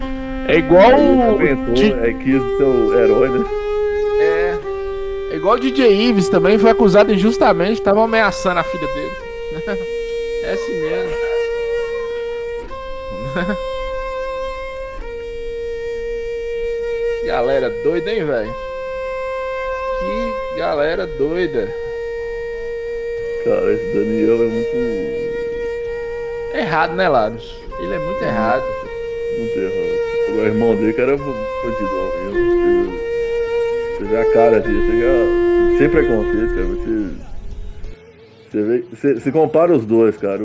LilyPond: \new Staff \with { instrumentName = "viola" } { \time 4/4 \tempo 4 = 52 c'2 g'4 gis'4 | g'2. c''4 | ais'2. c''4~ | c''4 ais'2. |
c''2 ais'2~ | ais'1 | c''4 ais'2 c''4 | f'8 ais'4 a'8 f'2 | }